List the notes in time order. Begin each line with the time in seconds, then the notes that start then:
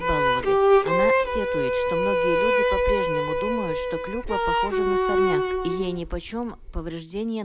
0.00 B4
0.44 G4
0.86 C5
1.25 B4
4.28 A#4
4.70 F#4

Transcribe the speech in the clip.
Балоды. Она сетует, что многие люди по-прежнему думают, что клюква похожа на сорняк, и ей нипочем повреждения,